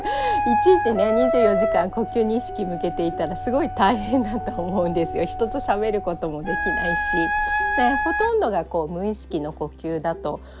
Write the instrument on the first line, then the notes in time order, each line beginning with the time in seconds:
flute
0.00 G#5
0.94 E5
1.82 F#5
6.44 G#5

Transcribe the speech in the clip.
いちいちね24時間呼吸に意識向けていたらすごい大変だと思うんですよ。人と喋ることもできないし、ね、ほとんどがこう無意識の呼吸だと